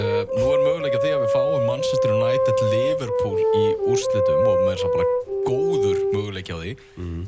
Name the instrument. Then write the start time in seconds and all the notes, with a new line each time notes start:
horn
0.00 A#4
0.27 C5
0.77 C#5
1.77 C5
3.05 B4
3.28 A4
3.78 G4
4.00 C5
4.75 B4
5.27 G4